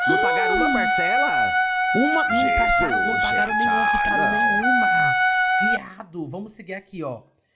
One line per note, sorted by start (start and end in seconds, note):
0.00 2.29 F#5
2.29 2.86 F5
2.89 3.47 F#5
3.48 4.62 G#5
4.62 5.77 F#5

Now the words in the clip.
Não pagaram uma parcela? Uma, não, Jesus, passaram, não pagaram gente, nenhuma, ah, quitaram não. nenhuma. Viado, vamos seguir aqui, ó.